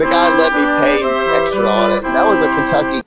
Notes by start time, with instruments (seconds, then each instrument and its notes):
0.00 bassoon C4, clarinet E4, oboe G4, flute C5
0.50 bassoon B3, clarinet D4, flute D5
0.99 bassoon C4, clarinet G4, oboe C5, flute E5
1.25 bassoon E3
1.50 bassoon G3, oboe B4, flute D5
1.74 clarinet F4
2.01 bassoon C3, clarinet E4, oboe G4, flute C5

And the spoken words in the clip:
the guy let me pay extra on it, and that was a Kentucky